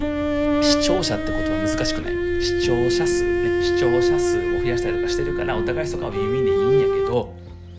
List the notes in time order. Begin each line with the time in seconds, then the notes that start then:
0.00 D4
1.01 D#4
2.03 F4
6.12 G4